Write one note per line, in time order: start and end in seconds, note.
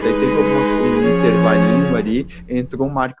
0.00 1.03 G#3
0.00 1.00 D#4
0.00 2.03 G#4
0.00 1.01 B4
1.00 2.04 F3
1.00 2.02 C#4
1.00 2.03 C#5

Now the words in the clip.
daí teve uhum. alguma, um intervalinho ali, entrou o Mark